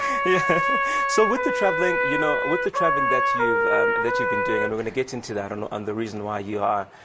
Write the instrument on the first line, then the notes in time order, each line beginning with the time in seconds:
trumpet
0.00 C#5
1.35 B4
2.74 C#5
3.39 A#4
4.06 B4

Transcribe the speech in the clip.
yeah. So with the traveling, you know, with the traveling that you've um, that you've been doing, and we're going to get into that on, on the reason why you are